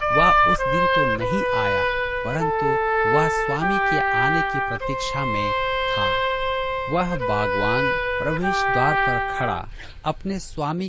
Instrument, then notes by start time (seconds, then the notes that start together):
oboe
0.00 D5
0.58 C5
1.19 B4
2.39 A4
3.59 G4
4.80 C5
7.19 B4
8.42 G4